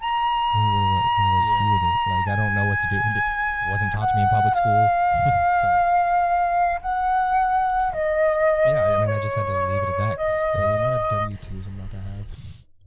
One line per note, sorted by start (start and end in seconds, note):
0.00 2.25 A#5
2.25 3.95 G#5
3.99 4.54 F#5
4.54 6.80 F5
6.81 7.92 F#5
7.92 9.06 D#5
9.06 10.17 C#5
10.17 11.30 D#5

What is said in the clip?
What, what do I, what do I Yeah. do with it? Like, I don't know what to do. It wasn't taught to me in public school. so, Tough, yeah, I mean, I just had to leave it at that because bro. The amount of W twos I'm about to have.